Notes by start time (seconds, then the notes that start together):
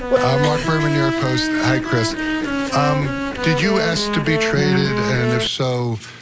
0.00 B3
0.62 E4
1.22 D#4
1.83 E4
2.14 D#4
2.44 C#4
2.70 C4
3.05 C#4
3.36 B3
3.62 A3
3.95 G#3
4.25 A3
4.56 F#3
4.84 G#3
5.16 A3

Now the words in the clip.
Uh, Mark Berman, New York Post. Hi, Chris. Um, did you ask to be traded? And if so,